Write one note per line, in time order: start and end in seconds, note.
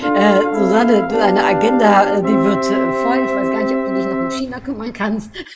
0.00 0.56 D4
0.00 0.53 F4
0.00 1.11 A4
0.00 2.22 F5
0.53 1.11 C4
0.53 1.08 E4
1.11 2.22 B3
1.11 2.22 D4
1.11 4.44 G4
2.22 4.44 C4
2.22 4.45 E5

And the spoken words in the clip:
Äh, Susanne, deine Agenda, äh, die wird äh, voll. Ich weiß gar nicht, ob du dich noch um China kümmern kannst.